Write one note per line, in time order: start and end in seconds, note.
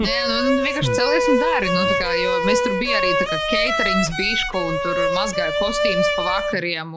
0.04 0.83 C#5
0.83 1.62 B4
1.62 2.02 C#5
2.02 2.84 B4
2.85 3.25 C#5
3.26 3.66 D#5
3.66 4.07 E5
4.11 4.51 F#5
4.53 5.32 C#5
5.32 6.53 D5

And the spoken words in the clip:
Jā, nu, tu vienkārši celies un dari. Nu, kā, jo mēs tur bija arī tā kā caterings bišku un tur mazgāju kostīmus pa vakariem.